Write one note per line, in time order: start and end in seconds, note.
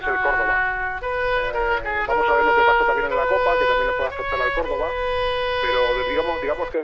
0.00 1.01 F#4
1.01 1.53 B4
1.53 1.79 A#4
1.84 2.08 G#4
2.08 3.10 A#4
3.10 4.10 B4
4.10 4.62 C#5
4.64 6.71 B4